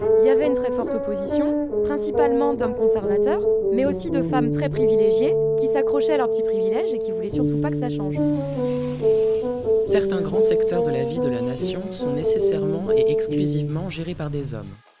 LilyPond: \new Staff \with { instrumentName = "tuba" } { \time 4/4 \tempo 4 = 140 a4 b4 cis'4 d'4 | gis4 ais4 b8 a8 gis4 | a8 g8 fis8 e8 d4 a4~ | a1~ |
a4 d2 d'8 cis'8 | b4 a4 b8 a8 g4 | a4 ais4 b4 fis4 | b8 a8 g4 a4 d4 | }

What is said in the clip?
il y avait une très forte opposition, principalement d'hommes conservateurs, mais aussi de femmes très privilégiées, qui s'accrochaient à leurs petits privilèges et qui voulaient surtout pas que ça change. Certains grands secteurs de la vie de la nation sont nécessairement et exclusivement gérés par des hommes.